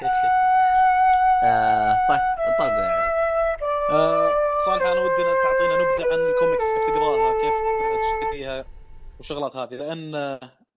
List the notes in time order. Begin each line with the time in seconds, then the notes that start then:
0.00 F#5
2.36 E5
3.60 D5
4.79 C5
6.01 B4
6.58 A4